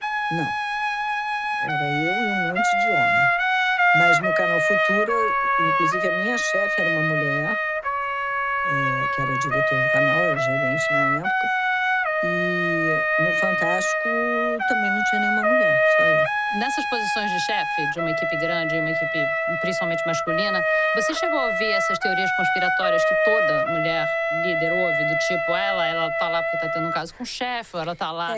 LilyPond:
\new Staff \with { instrumentName = "trumpet" } { \time 4/4 \tempo 4 = 71 gis''2 fis''4 f''4 | fis''8 f''8 dis''4 cis''4 dis''4~ | dis''4~ dis''16 cis''2 dis''8.~ | dis''16 e''4 fis''4 dis''4.~ dis''16~ |
dis''4~ dis''16 fis''4 dis''4 gis''8.~ | gis''4~ gis''16 e''2~ e''8. | dis''4 e''4 fis''4 dis''4 | e''1 | }